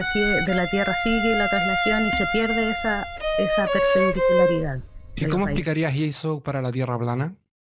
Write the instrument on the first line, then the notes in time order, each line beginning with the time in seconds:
violin
0.00 F#5
0.48 F5
3.20 D#5
3.67 C#5
4.16 C5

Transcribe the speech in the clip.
cie- de la Tierra sigue y la traslación y se pierde esa, esa perpendicularidad. ¿Y cómo explicarías eso para la Tierra plana?